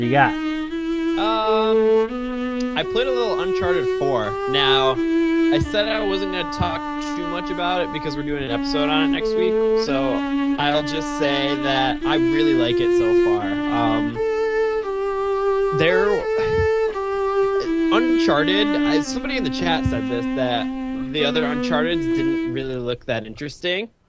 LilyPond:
\new Staff \with { instrumentName = "viola" } { \time 4/4 \tempo 4 = 85 dis'4 e'4 a4 b4 | fis'2 g'4 e'4 | d'1 | cis'4 a4 cis'4 d'4~ |
d'4 e'4 f'4 d'4 | a'4 g'4. a'16 ais'16 a'4 | g'4 e'4 d'4 c'4~ | c'2 b4 e'4 | }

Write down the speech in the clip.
do you got? Um, I played a little Uncharted 4. Now, I said I wasn't going to talk too much about it because we're doing an episode on it next week. So I'll just say that I really like it so far. Um, there, Uncharted. I, somebody in the chat said this that the other Uncharted's didn't really look that interesting.